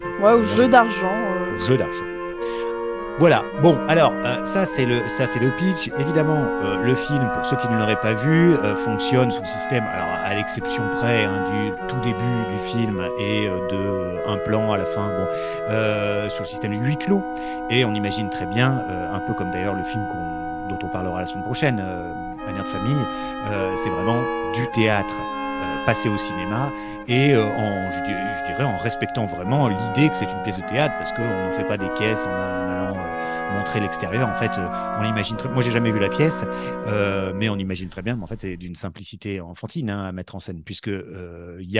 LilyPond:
<<
  \new Staff \with { instrumentName = "flute" } { \time 4/4 \tempo 4 = 51 c''2 cis''4 dis''4 | b'4 cis''4 dis''4. fis''8 | e''4 fis''2 dis''4 | e''2 fis''2~ |
fis''2. gis''4~ | gis''2. f''4~ | f''4 fis''4 e''4 dis''4 | cis''2 b'2 | }
  \new Staff \with { instrumentName = "oboe" } { \time 4/4 a'2 ais'2 | gis'4 fis'2. | gis'4 fis'4 ais'4 b'4~ | b'1~ |
b'2. dis''4 | cis''4 c''2 gis'4~ | gis'4 ais'4 gis'4 fis'4 | gis'4 fis'8 e'8 dis'2 | }
  \new Staff \with { instrumentName = "clarinet" } { \time 4/4 f'2. dis'4~ | dis'4 cis'4 b4 cis'4 | b4 cis'4 fis'2 | gis'2 dis'2~ |
dis'1 | e'4 dis'8 cis'8 dis'4 cis'4~ | cis'2 b8 cis'8 dis'8 cis'8 | b4 ais4 fis2 | }
  \new Staff \with { instrumentName = "bassoon" } { \time 4/4 f2 ais8 gis8 g4 | gis4 ais4 b4 ais4 | gis4 ais4 fis4 b4 | e2 b2~ |
b2. c'4 | ais4 gis2 cis'4 | cis4 fis4 gis8 ais8 b4 | e4 fis4 b,2 | }
>>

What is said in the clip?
Ouais, au jeu d'argent. euh, Au jeu d'argent. Voilà. Bon, alors euh, ça c'est le ça pitch. Évidemment, euh, le film, pour ceux qui ne l'auraient pas vu, euh, fonctionne sous le système. Alors à l'exception près hein, du tout début du film et de un plan à la fin. Bon, sur le système du huis clos. Et on imagine très bien, un peu comme d'ailleurs le film dont on parlera la semaine prochaine, Un air de famille. c'est vraiment du théâtre euh, passé au cinéma et euh, en, je, di- je dirais en respectant vraiment l'idée que c'est une pièce de théâtre parce qu'on n'en fait pas des caisses en, en allant euh, montrer l'extérieur. En fait, on imagine très... Moi, j'ai jamais vu la pièce, mais on imagine très bien. Mais en fait, c'est d'une simplicité enfantine hein, à mettre en scène puisque il y